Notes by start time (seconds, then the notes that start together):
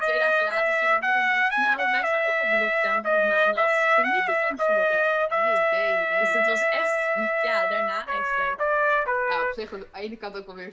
0.00 D#5
0.51 E5
1.01 F#5
1.50 G#5
1.78 F#5
2.03 E5
3.04 D#5
3.56 E5
4.03 F#5
4.27 E5
4.58 D#5
5.30 E5
8.06 C#5
8.59 D5
9.06 B4